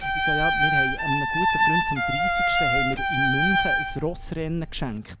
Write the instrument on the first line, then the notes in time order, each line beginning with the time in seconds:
violin
0.00 G5
0.98 A5
1.95 F5
2.96 G5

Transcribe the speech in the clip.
Ich gehe ja, wir haben einem guten Freund zum 30. haben wir in München ein Rossrennen geschenkt.